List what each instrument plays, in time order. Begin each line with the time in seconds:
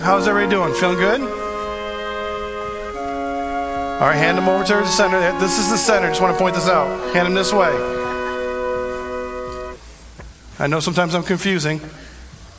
0.00 bassoon A#2, clarinet C#4, oboe F4, flute A#4
0.58 bassoon A#3, clarinet F4, oboe A#4, flute C#5
1.17 bassoon G#3, clarinet G#4, oboe C5, flute D#5
2.92 bassoon C#4, oboe C#5, flute F5
4.07 bassoon A3, clarinet C#4, flute F#5
4.40 bassoon G#3
4.64 bassoon F#3, clarinet F#4, flute A5
5.24 bassoon C#4, clarinet F4, flute G#5
5.84 bassoon A#3, clarinet F#4, flute F#5
6.39 bassoon F#3, oboe A#4, flute E5
6.98 bassoon B3, oboe B4, flute D#5